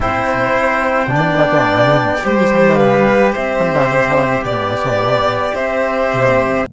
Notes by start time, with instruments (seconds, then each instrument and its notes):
0.00 cello C4, trombone E4, violin C5, flute G5
1.08 cello B3, trombone D4
1.15 violin D5
2.22 cello G3, trombone G4, violin C5
2.74 violin B4, flute F5
3.32 cello C4, violin C5, flute E5
4.41 cello B3, violin D5, flute D5
5.54 cello C4, violin C5, flute E5